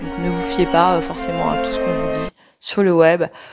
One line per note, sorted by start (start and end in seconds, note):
0.00 1.14 A#3
0.00 1.12 C#4
0.00 1.17 A#4
0.00 1.17 F#5
1.12 2.29 A3
1.12 2.27 C4
1.12 1.72 F5
1.18 2.29 C5
1.72 2.29 D#5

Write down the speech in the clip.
Donc ne vous fiez pas forcément à tout ce qu'on vous dit sur le web